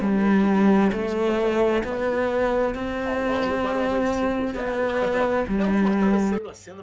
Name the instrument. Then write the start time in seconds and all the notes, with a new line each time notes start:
cello
0.00 G3
0.92 A3
1.83 B3
2.74 C4
4.54 B3
5.47 G3